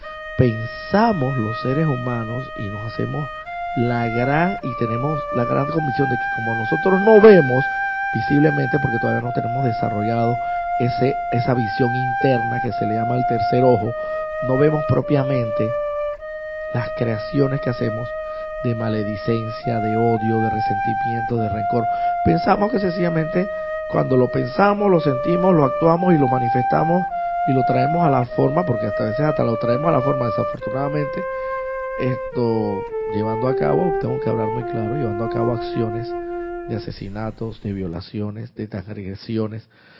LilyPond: \new Staff \with { instrumentName = "flute" } { \time 4/4 \tempo 4 = 52 dis''2. f''4 | d''4 g''2. | f''2 g''4 f''4 | dis''4 d''4 dis''2~ |
dis''4 f''8 g''4 f''4 dis''8~ | dis''4. d''4 g''4 f''8~ | f''8 dis''4 d''4 c''4. | ais'8 a'8 g'8 a'8 f'2 | }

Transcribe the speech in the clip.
Pensamos los seres humanos y nos hacemos la gran y tenemos la gran convicción de que como nosotros no vemos visiblemente porque todavía no tenemos desarrollado ese esa visión interna que se le llama el tercer ojo, no vemos propiamente las creaciones que hacemos de maledicencia, de odio, de resentimiento, de rencor. Pensamos que sencillamente cuando lo pensamos, lo sentimos, lo actuamos y lo manifestamos y lo traemos a la forma, porque hasta veces hasta lo traemos a la forma, desafortunadamente, esto llevando a cabo, tengo que hablar muy claro, llevando a cabo acciones de asesinatos, de violaciones, de transgresiones,